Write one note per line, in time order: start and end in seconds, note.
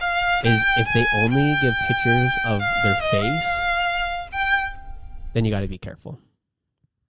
0.00 0.43 F5
0.44 0.85 G5
0.85 1.28 G#5
1.31 2.59 G5
2.59 3.00 F5
3.00 3.21 D#5
3.21 4.28 F5
4.31 4.74 G5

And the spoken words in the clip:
is if they only give pictures of their face, then you got to be careful.